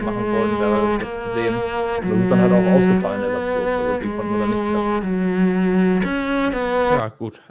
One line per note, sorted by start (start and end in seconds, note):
0.00 1.00 G#3
1.02 2.02 A#3
2.02 3.01 F#3
3.01 4.01 B3
4.03 5.02 G#3
5.02 6.02 F#3
6.04 6.52 C#4
6.52 7.00 B3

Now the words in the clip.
machen wollten, der, das Problem. Und das ist dann halt auch ausgefallen, ersatzlos. Also die konnten wir dann nicht treffen. Ja, gut.